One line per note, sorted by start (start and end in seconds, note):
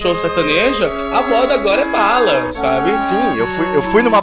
0.00 0.83 G#3
0.00 1.67 G#4
0.00 0.83 C5
0.00 0.83 D#5
0.83 2.11 C#4
0.83 1.68 C#5
0.83 1.68 E5
1.68 2.10 E4
1.68 2.54 G#4
1.68 2.53 C#5
2.11 2.53 B3
2.11 2.53 D#4
2.54 2.95 A3
2.54 3.37 C#4
2.54 4.20 C#5
2.54 2.92 F#5
2.92 3.37 G#3
2.92 3.34 G5
3.37 4.20 F#3
3.37 3.79 F#4
3.37 4.20 A5
3.80 4.20 E4